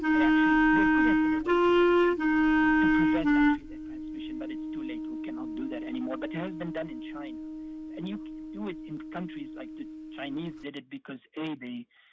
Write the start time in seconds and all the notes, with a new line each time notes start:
0.00 D#4
1.45 F4
2.16 D#4
3.22 D4
3.55 D#4